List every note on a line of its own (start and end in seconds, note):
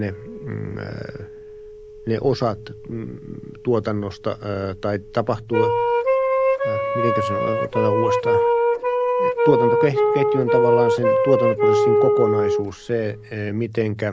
0.00 5.50 G#4
5.50 6.03 A#4
6.03 6.57 C5
6.57 7.67 C#5
7.72 8.22 B4
8.22 8.77 A#4
8.81 9.34 B4
9.34 9.89 A#4
9.92 10.44 G#4
10.44 10.99 A#4
11.01 11.55 C5
11.55 12.66 G#4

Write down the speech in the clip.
ne, mm, ne osat mm, tuotannosta tai tapahtuu, miten se otetaan uudestaan, tuotantoketju on tavallaan sen tuotantoprosessin kokonaisuus, se mitenkä